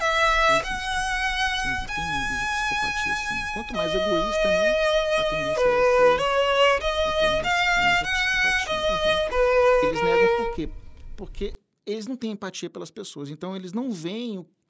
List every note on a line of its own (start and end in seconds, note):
0.00 0.62 E5
0.63 1.87 F#5
1.88 3.73 G#5
3.73 5.56 D#5
5.56 6.18 B4
6.18 6.80 C#5
6.80 7.42 D#5
7.43 8.03 F5
8.03 8.65 F#5
8.66 9.28 D#5
9.30 9.92 B4
9.93 10.55 A#4